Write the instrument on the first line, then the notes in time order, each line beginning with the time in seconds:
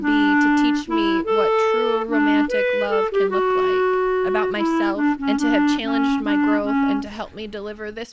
clarinet
0.00 D4
0.87 E4
1.24 A4
2.08 D4
2.48 B4
2.89 A4
3.11 G4
3.29 F#4
4.55 E4
4.94 D4
5.18 C#4
5.37 D4
5.82 C#4
6.22 D4
6.61 C#4